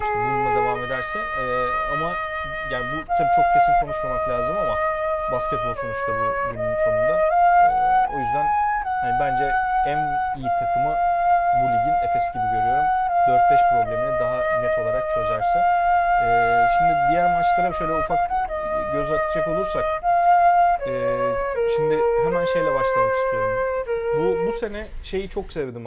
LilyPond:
\new Staff \with { instrumentName = "flute" } { \time 4/4 \tempo 4 = 78 gis'4 dis''2. | f''4 dis''2~ dis''8 cis''8~ | cis''8 dis''4 f''8 fis''8 gis''4 fis''8~ | fis''4. f''2~ f''8 |
fis''4 f''4 dis''2 | f''2. dis''8 f''16 fis''16 | dis''2 f''4 cis''4 | ais'4 c''2 ais'4 | }